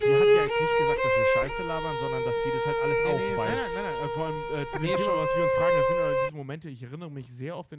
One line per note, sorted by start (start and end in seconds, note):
0.00 0.48 G#4
0.48 0.97 A#4
0.97 1.45 C5
1.47 4.85 A#4
4.85 6.29 C5